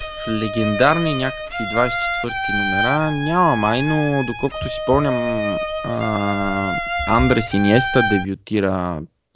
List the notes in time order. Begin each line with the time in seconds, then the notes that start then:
0.00 D#5
1.50 F5
2.27 G5
2.99 G#5
4.51 D#5
5.99 F5
7.50 G5